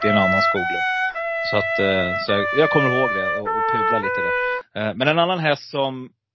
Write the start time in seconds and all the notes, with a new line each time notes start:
0.00 E5
0.55 F#5
1.14 E5
2.27 D5
3.45 A4
4.02 B4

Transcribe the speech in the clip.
Det är en annan Skoglund. Så att, eh, så jag, jag kommer ihåg det och, och pudla lite där. Men en annan häst som